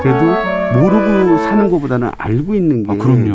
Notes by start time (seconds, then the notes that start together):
0.00 A3 C#4 C#5 F#5
0.23 B3 E5
0.42 F#3 A3 D5
0.84 G#3 E4 B4
1.25 A3 A4 C#5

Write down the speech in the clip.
그래도 모르고 사는 것보다는 알고 있는 게 아, 그럼요.